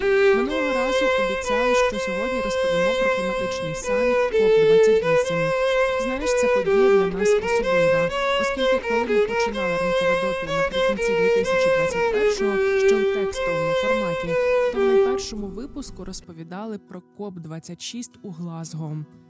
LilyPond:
\new Staff \with { instrumentName = "violin" } { \time 4/4 \tempo 4 = 126 g'4 c''2 b'4 | c''1 | b'4 a'4. b'8 c''4~ | c''4 b'4 g'4 gis'8 ais'8 |
c''4 cis''4 c''8 ais'8 gis'8 ais'8 | c''2 cis''8 c''8 ais'4 | c''4 ais'8 gis'8 g'2 | c''2 b'4 g'4 | }